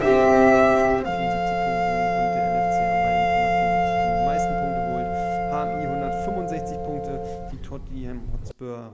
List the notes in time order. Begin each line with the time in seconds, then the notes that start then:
0.00 C4 G4 C5 E5
1.02 F3 A4 F5